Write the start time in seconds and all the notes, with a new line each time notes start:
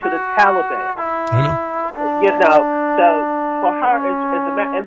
0.01 F#4
0.97 E4
1.94 D4
3.89 C#4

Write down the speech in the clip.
to the Taliban. I know. You know, so for her as, as a ma- and